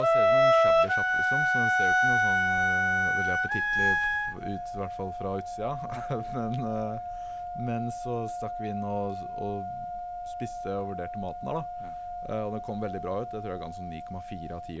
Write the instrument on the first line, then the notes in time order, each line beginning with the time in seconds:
clarinet
0.00 E5
0.88 F#5
3.48 G#5
4.34 F5